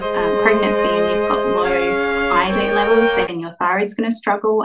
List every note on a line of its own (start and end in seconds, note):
0.00 1.62 G#3
0.00 2.47 G#4
0.00 1.65 C5
0.00 1.63 D#5
1.62 2.45 C#4
1.62 3.27 C#5
1.62 2.46 F5
2.48 2.68 C4
2.48 3.27 A#4
2.48 3.27 G5
2.69 3.27 A#3